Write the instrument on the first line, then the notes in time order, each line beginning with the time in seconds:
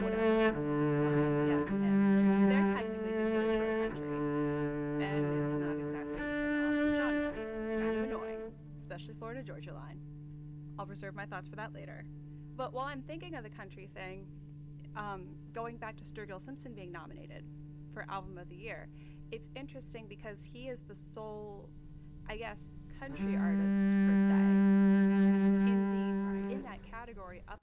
cello
0.00 A3
0.52 D3
1.68 G3
2.77 A3
3.92 D3
6.17 D4
7.35 A3
8.48 D3
23.18 G3